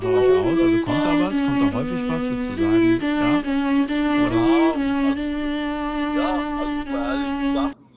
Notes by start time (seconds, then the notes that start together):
0.02 F#4
0.43 E4
0.86 D4
1.30 C#4
1.71 B3
2.57 E4
3.00 D4
3.44 C#4
3.88 D4
4.31 E4
4.73 C#4
5.15 D4
6.86 C#4